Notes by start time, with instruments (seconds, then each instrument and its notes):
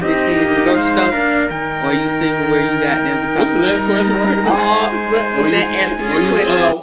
0.00 cello C4 D#4, trumpet G4 D#5
0.35 cello A#3
0.74 cello G#3, trumpet C5 F5
1.11 cello A#3 D4, trumpet A#4
1.50 cello D#3 D#4, trumpet G5
3.75 cello G3, trumpet A#5
4.49 cello G#3, trumpet C5 G#5
5.98 cello C#4 F4, trumpet G#4
6.37 cello C4